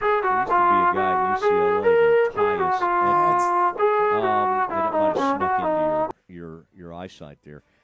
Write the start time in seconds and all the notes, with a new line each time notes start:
0.01 G#4
0.23 F#4
0.49 F4
0.95 F#4
1.41 G#4
1.83 A#4
2.37 G#4
2.58 F#4
2.80 F4
3.79 G#4
4.22 F#4
4.70 E4
4.92 D#4
5.17 C#4
5.39 F#4
5.62 D#4